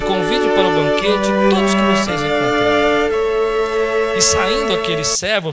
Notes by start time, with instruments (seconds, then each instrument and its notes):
0.00 cello D4, viola F#4, violin A4 D5
1.03 cello G3, viola G4, violin B4
1.54 violin C#5 E5
2.05 cello D4, viola A4, violin D5 F5
3.09 cello A3, violin C#5 E5